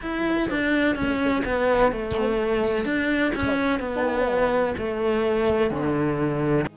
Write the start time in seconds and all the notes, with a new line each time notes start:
0.01 E4
0.49 D4
0.95 C#4
1.45 B3
1.91 A3
2.84 D4
3.35 C#4
3.79 B3
4.77 A3
5.70 D3